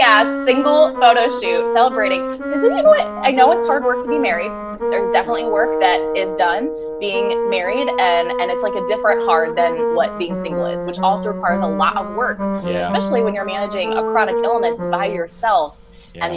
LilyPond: \new Staff \with { instrumentName = "bassoon" } { \time 4/4 \tempo 4 = 126 cis'4 c'4 b4 ais4 | c'4 cis'4 gis4 ais4 | b8 ais8 gis4 ais4 dis4~ | dis2. ais4 |
b2. ais4 | b8 ais8 gis8 fis8 f4 fis4 | g4 gis4 g8 f8 g4 | gis4 a4 ais4 f4 | }